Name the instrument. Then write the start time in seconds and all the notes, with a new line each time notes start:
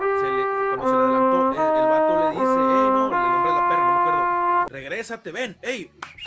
trombone
0.00 G4
0.81 C4
1.55 D#4
2.37 C4
3.11 F4